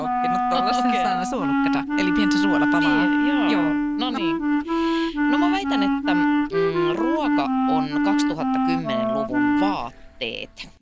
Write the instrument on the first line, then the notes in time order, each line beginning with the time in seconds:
clarinet
0.00 B3
1.37 C#4
1.87 D4
4.16 E4
4.38 D4
4.64 E4
5.12 D4
5.59 C#4
6.01 D4
6.50 G4
6.72 F4
6.95 E4
7.20 D4
7.42 C4
7.88 D4
8.37 C4
8.82 A3
9.29 D4